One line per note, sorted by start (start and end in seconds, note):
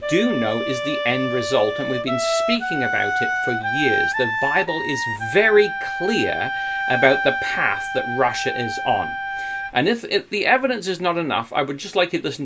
0.01 2.06 D5
2.06 2.58 E5
2.59 3.62 F#5
3.62 4.12 G5
4.12 4.64 A5
4.66 5.18 A#5
5.18 9.71 G5